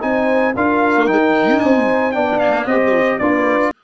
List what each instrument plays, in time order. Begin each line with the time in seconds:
0.00 tuba C4, trombone D#4, horn C5, trumpet G#5
0.55 tuba D4, trombone F4, horn A#4, trumpet F5
1.05 tuba D#4, trombone D#4, trumpet G5
1.59 tuba C4, horn C5, trumpet G#5
2.12 tuba B3, trombone D4, horn D5, trumpet G5
2.38 trumpet F5
2.65 tuba C4, trombone G4, horn C5, trumpet D#5
3.18 tuba D4, trombone F4, horn B4, trumpet D5